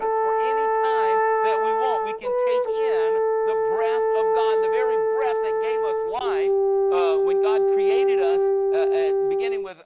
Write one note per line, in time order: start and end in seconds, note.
0.00 2.21 A4
2.23 2.65 B4
2.65 6.18 A4
6.21 9.70 G4